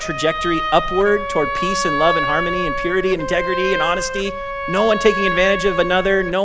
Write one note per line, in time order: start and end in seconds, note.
0.00 1.04 D#5
1.04 3.14 C#5
3.18 4.23 C5
4.23 6.32 C#5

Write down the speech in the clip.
trajectory upward toward peace and love and harmony and purity and integrity and honesty? No one taking advantage of another, no